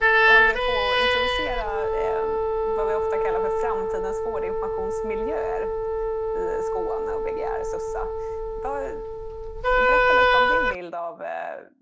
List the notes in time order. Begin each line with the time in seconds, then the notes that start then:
0.00 A4
0.54 B4
1.64 A4
9.63 B4